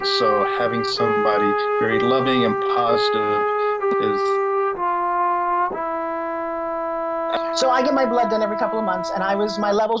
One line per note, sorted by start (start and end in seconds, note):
0.00 0.95 G4
0.97 1.89 G#4
1.89 2.84 G4
2.87 3.80 G#4
3.80 4.75 G4
4.75 5.71 F4
5.72 9.77 E4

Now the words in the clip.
So having somebody very loving and positive is So I get my blood done every couple of months, and I was my levels